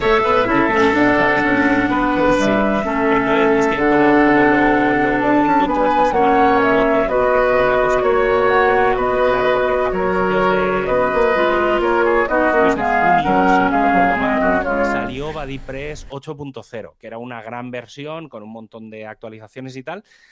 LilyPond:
<<
  \new Staff \with { instrumentName = "flute" } { \time 4/4 \tempo 4 = 127 e''2 fis''2~ | fis''4 e''2. | fis''2. a''4 | gis''4 fis''4 e''4 dis''4~ |
dis''4 cis''4 fis''4 dis''4~ | dis''4 cis''2 dis''4~ | dis''4 cis''4 dis''4 f''4 | fis''4 f''4 dis''4 cis''4 | }
  \new Staff \with { instrumentName = "oboe" } { \time 4/4 cis''8 b'8 a'2. | b'2 a'2~ | a'1 | b'4 cis''2 b'4~ |
b'4 cis''2 b'4~ | b'4 ais'2 b'4~ | b'4 ais'8 gis'8 fis'4 gis'4 | ais'4 gis'4. fis'8 f'4 | }
  \new Staff \with { instrumentName = "clarinet" } { \time 4/4 a'4 e'8 cis'8 d'2~ | d'2 cis'2 | d'1~ | d'4 cis'2 fis'4~ |
fis'1~ | fis'1 | f'2 dis'8 cis'8 b4 | cis'2 c'4 gis4 | }
  \new Staff \with { instrumentName = "bassoon" } { \time 4/4 a8 b8 cis'8 a8 d'4 cis'4 | b4 g4 a2 | d2. d'8 cis'8 | b4 ais2 b4~ |
b4 ais2 b4~ | b4 fis2 b8 ais8 | gis4 ais4 b8 ais8 gis4 | fis4 gis8 fis8 gis8 fis,8 cis4 | }
>>